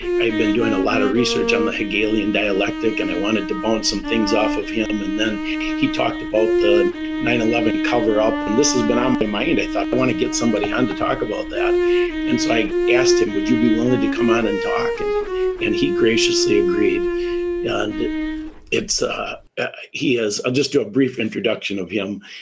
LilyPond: \new Staff \with { instrumentName = "viola" } { \time 4/4 \tempo 4 = 104 f'8 dis'8 cis'8 c'8 ais4 dis'4~ | dis'2. d'4 | dis'2. f'4 | dis'2 d'2 |
dis'1 | f'4 dis'4 f'4 dis'4 | cis'8 f'8 ais'4 gis'8 fis'8 f'4~ | f'2. dis'4 | }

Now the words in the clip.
I've been doing a lot of research on the Hegelian dialectic and I wanted to bounce some things off of him. And then he talked about the 9 11 cover up. And this has been on my mind. I thought I want to get somebody on to talk about that. And so I asked him, Would you be willing to come on and talk? And, and he graciously agreed. And it's uh, uh, he is i'll just do a brief introduction of him.